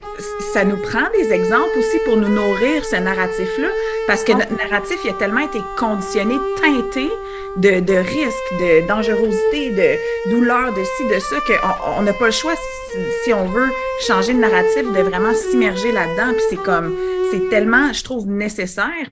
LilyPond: \new Staff \with { instrumentName = "viola" } { \time 4/4 \tempo 4 = 107 gis'2 a'2 | b'4 a'2. | g'1~ | g'2 c''2 |
ais'8 a'8 ais'2 c''4 | d''4 c''2 ais'4 | c''4 ais'8 a'4 g'8 a'8 fis'8 | b'4 a'8 g'8 fis'2 | }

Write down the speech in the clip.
ça nous prend des exemples aussi pour nous nourrir ce narratif-là. Parce que notre narratif, il a tellement été conditionné, teinté de, de risques, de dangerosité, de douleur, de ci, de ça, qu'on n'a pas le choix, si, on veut changer de narratif, de vraiment s'immerger là-dedans. Puis c'est comme, c'est tellement, je trouve, nécessaire.